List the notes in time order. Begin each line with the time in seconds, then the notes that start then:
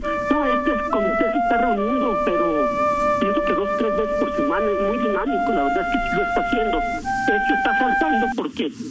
0.02 D5
0.89 E5
1.33 F5
1.76 D5
5.26 F5
7.03 G5